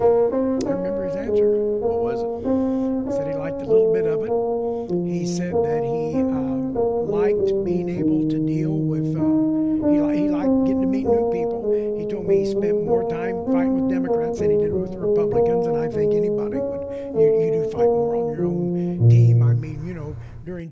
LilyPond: \new Staff \with { instrumentName = "tuba" } { \time 4/4 \tempo 4 = 98 ais8 c'8 cis'4 gis4 ais4 | c'4 cis'4 a4 ais4 | f4 ais4 c'4 ais8 gis8 | g8 f8 dis2 dis'4 |
d'4 c'4 ais4 gis4 | g8 gis8 ais4 c'4 ais8 gis8 | fis8 gis8 ais4 gis4 cis'4 | a4 ais4 f4 ais,4 | }